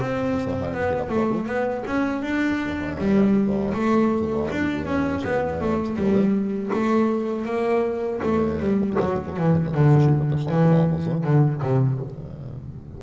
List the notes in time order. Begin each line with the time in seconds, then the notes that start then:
0.00 C4
0.74 B3
1.09 A3
1.46 B3
1.86 C#4
2.22 D4
2.98 G3
3.73 A3
4.50 D4
4.85 C#4
5.24 B3
5.60 A3
5.96 G3
6.73 A3
7.45 A#3
8.23 A3
8.59 G3
9.00 F#3
9.36 E3
9.74 D3
10.49 E3
11.24 D3
11.61 C3